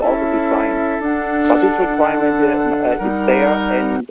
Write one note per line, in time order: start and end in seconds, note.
0.00 0.99 C#4
0.00 1.02 E4
0.00 2.98 A4
0.00 1.01 E5
0.99 1.99 D4
0.99 3.00 D4
0.99 4.00 F#5
2.00 2.99 D3
2.98 3.99 G3
2.98 4.00 D#4
2.98 3.98 A#4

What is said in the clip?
also be signs. But this requirement uh, uh is there, and